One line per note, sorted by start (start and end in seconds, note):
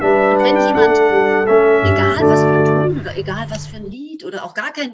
0.00 0.74 G3
0.00 1.45 D4
0.00 0.74 B4
0.00 0.36 E5
0.39 0.55 F#5
0.55 0.73 G5
0.74 1.10 A3
0.74 1.82 A4
0.74 1.46 F#5
1.10 1.46 G3
1.46 1.82 A3
1.46 2.16 C#4
1.46 2.18 E5
1.82 2.16 G2
1.82 2.17 G4
2.16 2.89 D3
2.16 2.89 A3
2.16 2.89 F#4
2.16 2.93 D5